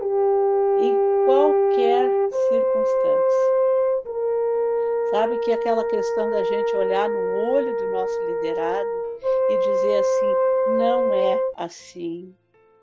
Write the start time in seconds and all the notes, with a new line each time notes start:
0.00 G4
2.31 C5
4.05 A#4
9.22 C5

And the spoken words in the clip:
em qualquer circunstância. Sabe que aquela questão da gente olhar no olho do nosso liderado e dizer assim: não é assim,